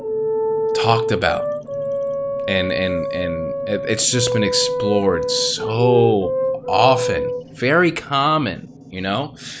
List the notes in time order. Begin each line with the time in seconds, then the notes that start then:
0.00 A4
1.22 D5
1.65 C#5
4.10 B4
5.57 A4
5.76 G4
6.20 C5
6.63 B4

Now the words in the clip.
talked about, and and and it's just been explored so often, very common, you know.